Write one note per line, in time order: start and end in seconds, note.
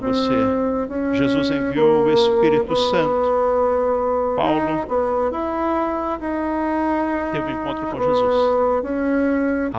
0.00 0.88 C4
0.88 1.75 C#4
1.75 2.64 A#3
2.67 4.42 B3
4.42 4.86 D#4
4.88 5.31 B3
5.31 6.19 E4
6.20 7.96 D#4
7.97 8.82 B3
8.82 9.70 C#4